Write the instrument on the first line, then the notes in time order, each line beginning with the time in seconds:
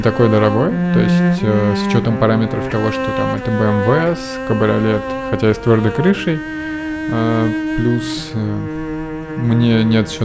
cello
0.01 C4
0.69 F3
1.37 G3
2.03 C3
2.72 C4
3.38 B3
4.08 C4
5.47 A#3
6.14 D#4
8.16 D#3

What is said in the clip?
такой дорогой, то есть э, с учетом параметров того, что там это BMW с кабриолет, хотя и с твердой крышей, э, плюс э, мне нет еще